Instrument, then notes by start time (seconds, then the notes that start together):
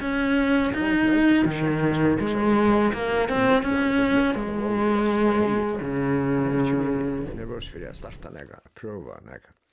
cello
0.00 C#4
0.73 D#4
1.45 D#3
2.19 G#3
2.93 A#3
3.29 C4
3.62 C#4
4.34 G#3
5.81 C#3